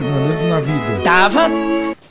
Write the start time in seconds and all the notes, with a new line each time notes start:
0.00 F#3 A3 A4 D#5
0.63 G#3 B3 G#4 E5
0.98 F#4 D#5
1.30 A3 C#4 E4 C#5